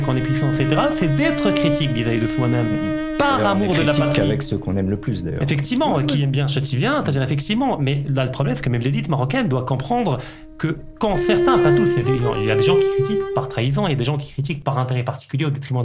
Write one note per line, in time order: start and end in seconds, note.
0.00 1.20 D#4
1.20 1.82 D4
1.83 3.68 D#4
3.70 4.31 D4
4.31 11.11 D#4
11.12 12.04 F4
12.04 12.19 G4
12.20 12.32 G#4
12.32 13.56 G4